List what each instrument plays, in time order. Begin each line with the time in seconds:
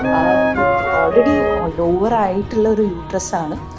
0.00 tuba C4, trombone D#4, horn D#5, trumpet G#5
0.54 tuba C#4, trombone F4, horn C#5, trumpet F5
0.85 trombone F#4
1.10 tuba G#3, trombone G#4, trumpet D#5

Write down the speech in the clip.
ആ ഒരു ഓൾറെഡി ലോവർ ആയിട്ടുള്ള ഒരു യൂട്രസ്സാണ്